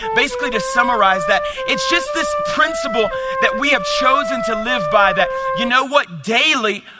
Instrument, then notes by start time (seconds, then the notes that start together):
flute
0.01 A4
0.28 B4
0.51 C5
1.02 D5
1.55 C5
2.05 D5
2.61 E5
3.10 C5
3.64 D5
4.13 E5
4.66 D5
5.17 C5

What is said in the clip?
basically to summarize that, it's just this principle that we have chosen to live by that, you know what, daily,